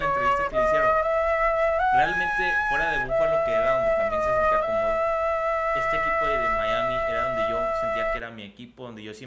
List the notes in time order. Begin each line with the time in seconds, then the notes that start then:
0.00 C#5
0.52 D#5
1.02 E5
1.79 F#5
2.03 G#5
3.07 E5
4.10 D#5
4.61 E5